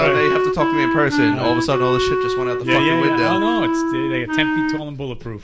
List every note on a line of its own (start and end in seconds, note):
0.01 0.56 F#4
0.56 1.08 E4
1.08 1.36 D4
1.40 1.68 E4
1.68 2.63 F#4
2.63 4.25 E4
4.25 4.80 D#4